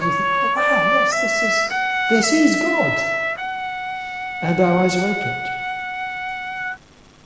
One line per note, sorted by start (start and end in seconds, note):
0.00 0.56 C#5
0.56 1.11 D5
1.11 1.68 E5
1.70 2.23 F#5
2.23 3.36 E5
3.37 6.76 F#5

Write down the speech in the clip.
and we think, oh, wow, yes, this is this is God. And our eyes are opened.